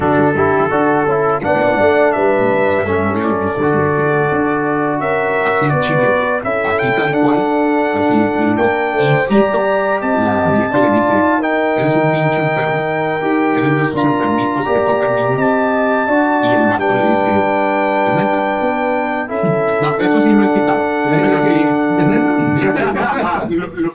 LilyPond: <<
  \new Staff \with { instrumentName = "trumpet" } { \time 4/4 \tempo 4 = 84 a'2 fis''4 e''4~ | e''8 d''2~ d''8 e''4 | d''4 e''8 g''8 fis''2 | g''4 ais''4 a''2 |
g''2.~ g''8 ais''8~ | ais''4. a''2 g''8~ | g''2. e''4 | fis''1 | }
  \new Staff \with { instrumentName = "horn" } { \time 4/4 fis'8 g'8 a'4 d''4 b'4 | a'2. ais'4 | b'4 a'2. | ais'8 c''8 d''4 dis''4 d''4 |
ais'1~ | ais'8 d''4 dis''4 d''4 b'8~ | b'2. a'4~ | a'1 | }
  \new Staff \with { instrumentName = "trombone" } { \time 4/4 d'8 e'8 fis'8 e'8 d'2 | cis'4 fis'2.~ | fis'4 e'4 d'2~ | d'4 g'2 f'4 |
dis'2~ dis'8 g'4 f'8~ | f'8 g'2 fis'4 d'8~ | d'2. e'4 | d'1 | }
  \new Staff \with { instrumentName = "tuba" } { \time 4/4 d4 d'8 cis'8 b8 a8 g4 | a4 d4 d'4 cis'4 | b4 cis'4 d'2 | ais8 a8 g4 c'4 d'8 dis'8~ |
dis'8 dis2 dis'4 d'8~ | d'8 ais4 c'4 d'4 g8~ | g2 b4 cis'4 | d'1 | }
>>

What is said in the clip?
dice así de que, ¿qué pedo, güey? Mm. O sea, la novia le dice así de que. Así el chile, güey. Así tal cual. Así lo. Y cito, la vieja le dice: Eres un pinche enfermo. Eres de esos enfermitos que tocan niños. Y el vato le dice: ¿Es neta? No, eso sí no es citado. Pero sí. ¿Es neta? Luca-